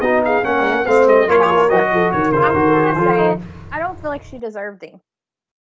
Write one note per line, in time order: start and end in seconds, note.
0.00 0.42 B3
0.00 0.43 D#4
0.00 0.22 F#4
0.00 0.21 D#5
0.24 0.44 G#4
0.24 0.44 F5
0.43 0.86 A#3
0.43 0.85 C#4
0.43 0.86 A#4
0.43 0.85 F#5
0.85 1.28 A3
0.85 1.27 C4
0.85 1.26 C5
0.85 1.06 F5
1.08 1.29 D#5
1.26 1.70 A#3
1.26 1.69 F4
1.26 1.89 A#4
1.26 1.69 C#5
1.69 1.91 F#3
1.69 2.33 F#4
1.69 2.11 D#5
1.91 2.12 F3
1.91 2.13 A4
2.11 2.31 D#3
2.11 2.97 A#4
2.11 2.31 C#5
2.31 2.52 C#3
2.31 2.54 F4
2.31 3.36 C5
2.53 2.95 D#3
2.53 2.96 F#4
2.95 3.37 F3
2.95 3.17 F4
2.95 3.40 A4
3.17 3.38 D#4